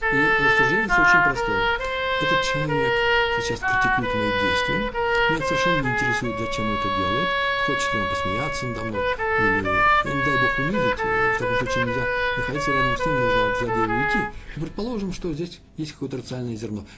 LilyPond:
\new Staff \with { instrumentName = "oboe" } { \time 4/4 \tempo 4 = 134 a'2 f'4 ais'4 | c''2 ais'2 | fis'4 b'2 ais'4 | c''4 gis'4 cis''2~ |
cis''1 | b'8 a'4 d''4 cis''4. | b'8 a'4 b'8 c''8 b'4. | cis''4 b'4. a'8 gis'4 | }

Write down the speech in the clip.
И рассуждение здесь очень простое. Этот человек сейчас критикует мои действия, меня совершенно не интересует, зачем он это делает, хочет ли он посмеяться надо мной, или, не дай бог, унизить, в таком случае нельзя находиться рядом с ним, нужно от злодея уйти. Но предположим, что здесь есть какое-то рациональное зерно.